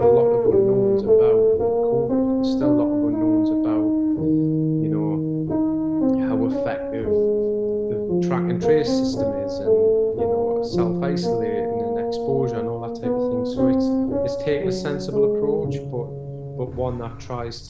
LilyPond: \new Staff \with { instrumentName = "tuba" } { \time 4/4 \tempo 4 = 115 ais4 g4 a4 ais4 | c'4 d'4 dis'2 | dis2~ dis8 dis'4 c'8~ | c'8 cis'4 gis2 f8~ |
f8 ais8 c'8 cis'4 a4 ais8~ | ais8 f4 ais2~ ais8~ | ais4 b4 c'4 cis'4 | fis4 gis4 cis2 | }